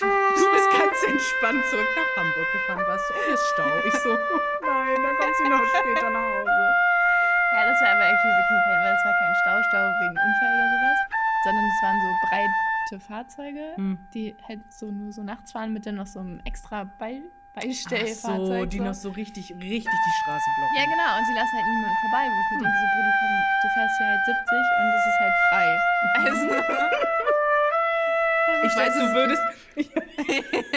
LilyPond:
\new Staff \with { instrumentName = "trumpet" } { \time 4/4 \tempo 4 = 65 g'4 c''2 d''4~ | d''4 c''2 f''4~ | f''2. g''4 | a''2 g''2~ |
g''1~ | g''4. a''2~ a''8~ | a''8 g''2 f''4.~ | f''8 e''8 f''16 e''16 d''8 e''2 | }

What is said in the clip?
Du bist ganz entspannt zurück nach Hamburg gefahren, warst so, oh, ist Stau. Ich so, oh, nein, da kommt sie noch später nach Hause. Ja, das war aber actually wirklich ein Pain, weil das war kein Stau-Stau wegen Unfall oder sowas, sondern es waren so breite Fahrzeuge, Hm. die halt so nur so nachts fahren mit dann noch so einem extra Beil Ach Beistellfahrzeug. so, die noch so richtig, richtig die Straße blocken. Ja, genau. Und sie lassen halt niemanden vorbei, wo ich Hm. mir denke, so, Brudi, komm, du fährst hier halt 70 und es ist halt frei. Also. Ich weiß, du es- würdest,